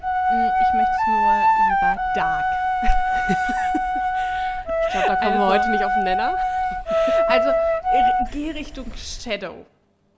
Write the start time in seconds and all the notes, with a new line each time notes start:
0.00 F#5
0.97 A5
1.70 G5
1.96 F#5
4.65 E5
4.88 F#5
6.85 E5
7.79 F#5